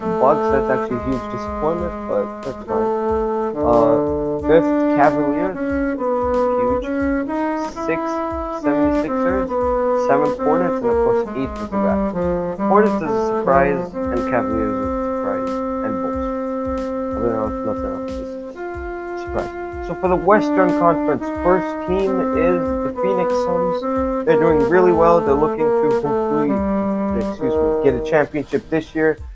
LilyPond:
\new Staff \with { instrumentName = "bassoon" } { \time 4/4 \tempo 4 = 68 a4 gis2 a4 | d4 d'4~ d'16 cis'8 b4 cis'16~ | cis'16 dis'8 e'4 d'8 c'8 b4 c'16~ | c'16 ais8 gis8 g8 f8 g8 a8 f8 c'16~ |
c'1~ | c'4 f'2 d'4 | dis'4 c'4 b4 c'8 ais8 | a4 ais8 a8 g4 dis4 | }